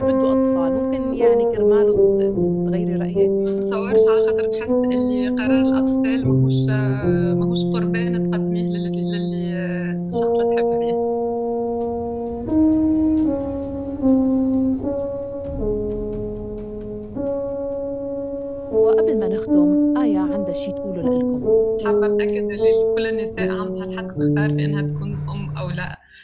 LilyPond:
\new Staff \with { instrumentName = "tuba" } { \time 4/4 \tempo 4 = 77 c'4. ais8 gis8 g8 f4 | g4 a4 b4 c'4 | c4 f2.~ | f4 ais2. |
dis'4 cis'4 c'4 cis'4 | gis2 cis'2 | a4 d'4 cis'4 b8 a8 | gis4 a4 fis4 d4 | }